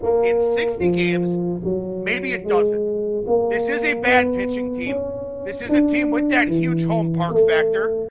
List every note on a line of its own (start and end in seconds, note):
0.02 0.79 A#3
0.79 1.60 F3
1.63 2.43 F#3
2.43 3.24 G#3
3.27 4.05 A#3
4.05 4.86 B3
4.86 5.67 C#4
5.68 6.47 D4
6.47 7.28 E3
7.29 8.09 A3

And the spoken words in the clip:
In 60 games, maybe it doesn't. This is a bad pitching team. This is a team with that huge home park factor.